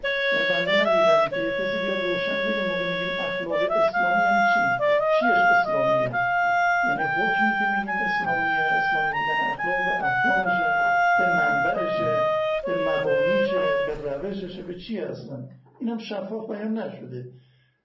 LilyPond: \new Staff \with { instrumentName = "clarinet" } { \time 4/4 \tempo 4 = 138 cis''4. d''8 e''4 cis''4~ | cis''1 | d''8 e''8 f''2 d''8 dis''8 | f''4 dis''4 f''2 |
g''2 gis''4 g''4~ | g''4 ais''4 gis''4 fis''4 | f''2. dis''4~ | dis''4 cis''4 c''4 cis''4 | }